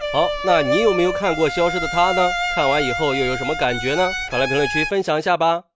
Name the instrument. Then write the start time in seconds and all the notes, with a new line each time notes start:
violin
0.00 D5
1.23 F5
3.67 F#5
4.31 G#5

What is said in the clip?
好，那你有没有看过《消失的她》呢？看完以后又有什么感觉呢？快来评论区分享一下吧！